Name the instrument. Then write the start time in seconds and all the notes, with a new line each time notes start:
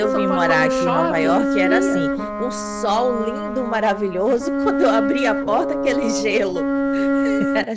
bassoon
0.00 C4
1.10 C#4
2.17 G#3
4.38 C#4
5.45 C#3
6.53 C#4